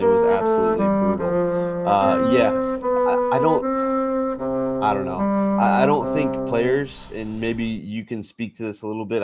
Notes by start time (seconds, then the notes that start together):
0.00 A#3
0.38 A3
0.77 G3
1.17 F3
1.99 C4
2.81 B3
3.60 C4
4.37 C3
5.16 G3
5.99 C3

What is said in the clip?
It was absolutely brutal. Uh yeah. I, I don't. I don't know. I, I, don't think players, and maybe you can speak to this a little bit.